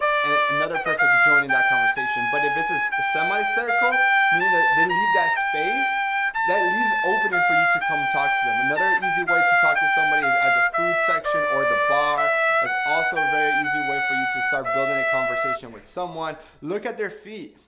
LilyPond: \new Staff \with { instrumentName = "trumpet" } { \time 4/4 \tempo 4 = 123 d''4. g''16 dis''16 f''4 g''4 | gis''2 g''4. f''8 | g''4 a''4 ais''4 g''4~ | g''4 a''2 f''4 |
g''2 a''8 g''8 f''4 | g''4 f''4 e''4 d''4~ | d''4 e''4 fis''4 g''4 | fis''2 e''2 | }